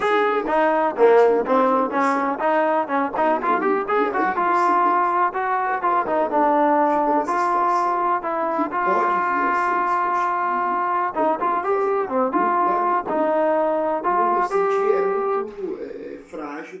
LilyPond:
\new Staff \with { instrumentName = "trombone" } { \time 4/4 \tempo 4 = 124 gis'4 dis'4 ais4 c'4 | cis'4 dis'4 cis'8 dis'8 f'8 g'8 | gis'8 fis'8 f'2 fis'4 | f'8 dis'8 d'2 f'4~ |
f'4 e'4 f'2~ | f'2. dis'8 f'8 | g'4 c'8 f'4. dis'4~ | dis'4 f'4 g'2 | }